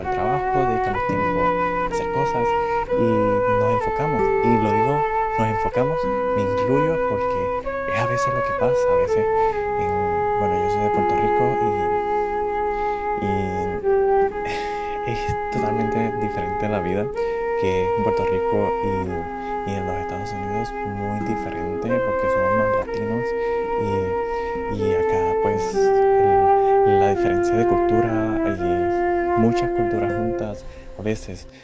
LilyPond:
\new Staff \with { instrumentName = "flute" } { \time 4/4 \tempo 4 = 63 fis'4 b'4 ais'4 b'4 | a'2 b'2 | cis''4 b'8 a'8 gis'2~ | gis'2~ gis'8 g'8 gis'4~ |
gis'2 ais'2 | gis'2. c''4 | ais'2 a'4 g'4~ | g'8 f'4 e'8 f'2 | }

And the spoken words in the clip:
al trabajo, dedicamos tiempo a hacer cosas y nos enfocamos. Y lo digo nos enfocamos, me incluyo porque es a veces lo que pasa, a veces en, bueno, yo soy de Puerto Rico y, y es totalmente diferente la vida que en Puerto Rico y, y, en los Estados Unidos, muy diferente porque somos más latinos y, y acá pues la diferencia de cultura y muchas culturas juntas a veces